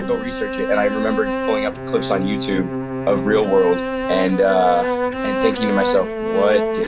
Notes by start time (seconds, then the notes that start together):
0.00 C4
1.72 C3
3.42 C4
4.29 B3
5.12 C4
5.54 B3
5.97 A3